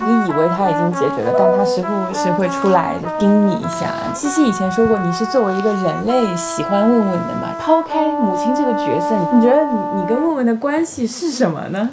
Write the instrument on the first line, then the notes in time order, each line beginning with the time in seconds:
trombone
0.00 F#4
0.29 E4
0.63 D4
0.91 C#4
1.21 B3
1.82 E4
2.13 D4
2.41 C#4
3.04 D#4
3.61 E4
4.23 F#4
6.08 E4
7.88 D4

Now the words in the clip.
你以为它已经解决了，但它时不时会出来就盯你一下。西西以前说过，你是作为一个人类喜欢问问的嘛？抛开母亲这个角色，你觉得你你跟问问的关系是什么呢？